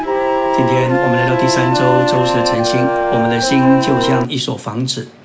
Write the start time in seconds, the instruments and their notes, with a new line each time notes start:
0.00 cello E4, saxophone G4, horn C5, flute A#5
0.85 saxophone F4, cello F4, flute A5
1.31 cello E4
1.71 cello D4, horn D5
2.16 cello C4
2.57 cello A#3, flute G5
3.40 cello C4, saxophone E4, horn C5
3.86 horn A#4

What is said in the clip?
今天我们来到第三周周四的晨星，我们的心就像一所房子，